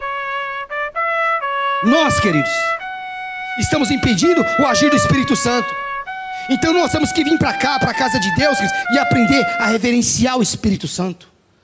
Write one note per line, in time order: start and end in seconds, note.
0.00 0.68 C#5
0.69 0.92 D5
0.95 1.40 E5
1.40 1.86 C#5
1.86 2.31 D5
2.31 2.78 E5
2.79 4.19 F#5
4.21 4.67 E5
4.67 5.11 D5
5.11 6.04 C#5
6.06 7.42 F#5
7.42 7.89 G5
7.92 8.38 A5
8.39 8.84 G5
8.84 9.77 F5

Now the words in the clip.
Nós, queridos, estamos impedindo o agir do Espírito Santo. Então nós temos que vir para cá, para a casa de Deus, e aprender a reverenciar o Espírito Santo.